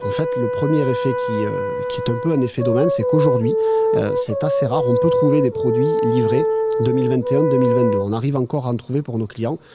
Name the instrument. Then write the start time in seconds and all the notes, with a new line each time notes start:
horn
0.00 B4
2.58 C#5
2.99 B4
3.40 A4
4.04 B4
4.28 C#5
4.68 B4
5.52 A4
7.21 B4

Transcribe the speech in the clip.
En fait, le premier effet qui, qui est un peu un effet domaine, c'est qu'aujourd'hui, c'est assez rare, on peut trouver des produits livrés 2021-2022. On arrive encore à en trouver pour nos clients